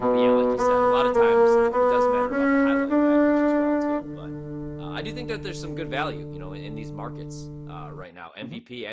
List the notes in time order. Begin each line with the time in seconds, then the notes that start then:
0.00 B2
0.57 B3
1.13 A#3
1.71 B3
2.30 C#4
2.88 D4
4.01 D3